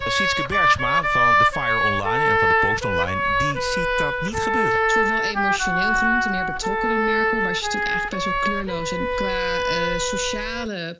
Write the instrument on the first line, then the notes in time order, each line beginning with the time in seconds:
oboe
0.00 C#5
0.50 D5
0.78 C#5
1.02 D5
1.52 C#5
2.03 A4
2.81 B4
3.06 C#5
3.54 B4
4.32 A4
5.34 G4
5.58 F#4
6.61 A4
7.62 G#4
8.11 C#5
8.66 B4